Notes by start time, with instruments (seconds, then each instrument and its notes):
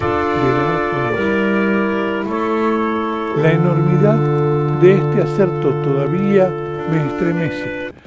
0.00 double bass D4, saxophone F4, clarinet A4, trumpet D5
1.14 double bass G3, saxophone E4, clarinet A#4
2.26 double bass A3, clarinet A4, trumpet C#5
3.38 double bass D3, saxophone F4, trumpet D5
6.78 double bass D4
7.34 clarinet B4